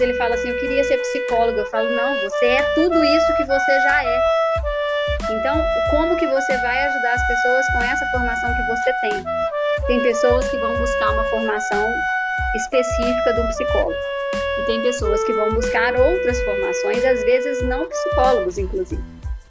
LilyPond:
\new Staff \with { instrumentName = "clarinet" } { \time 4/4 \tempo 4 = 104 b'2. cis''4 | d''4 e''4 fis''4 e''4 | d''4 e''2 fis''4~ | fis''1 |
e''8 d''8 cis''8 d''8 cis''2 | fis''2 e''4. d''8 | cis''2 a'4 b'4~ | b'2. d''4 | }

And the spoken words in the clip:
ele fala assim: Eu queria ser psicólogo. Eu falo: Não, você é tudo isso que você já é. Então, como que você vai ajudar as pessoas com essa formação que você tem? Tem pessoas que vão buscar uma formação específica de um psicólogo. E tem pessoas que vão buscar outras formações, às vezes não psicólogos, inclusive.